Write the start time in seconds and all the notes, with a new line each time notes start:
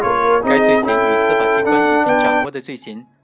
0.00 A#3 F4 A#4 C#5
0.41 C4 D#4 G#4 D#5
0.83 C#4 E4 A4 G5
1.63 D4 F#5
2.05 B3 B4 G5